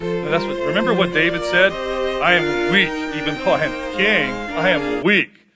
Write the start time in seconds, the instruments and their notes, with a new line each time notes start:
0.00 cello F3, viola F4, violin A4 C5
0.27 cello G3, violin A#4
0.52 cello A3, violin C5
0.82 cello F3
1.12 cello A#3, violin D5
1.39 violin A#4
1.67 cello C4, viola G4, violin C5 D#5
2.24 cello D4, viola F4, violin A#4 F5
2.78 viola D#4, cello D#4, violin G5
3.09 cello D4
3.36 cello C4, violin C5
3.64 cello A#3
3.92 cello G#3, violin F5
4.47 cello A#3, viola D4, violin A#4
4.77 violin G#4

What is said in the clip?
No, that's what, remember what David said? I am weak, even though I am king, I am weak